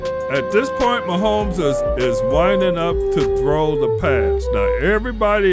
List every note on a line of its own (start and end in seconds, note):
0.00 1.59 C5
1.60 1.99 D5
1.99 2.79 C5
2.79 3.59 G4
3.62 4.02 A4
4.02 4.42 G4
4.42 4.81 B4